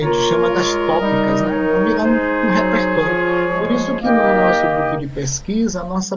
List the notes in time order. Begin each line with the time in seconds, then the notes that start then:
0.00 A#3 F4 A#4 C#5
0.51 G#3
0.99 G3 D#4 D#5
1.50 D#3 C#5
2.00 G#3 G#4 C5
2.52 F#3
3.01 F3 F4 C#5
3.52 G#3
4.00 D#3 A#3 G4 D#5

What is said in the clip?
gente chama das tópicas, né? Vão virando um, repertório. Por isso que no, nosso grupo de pesquisa, a nossa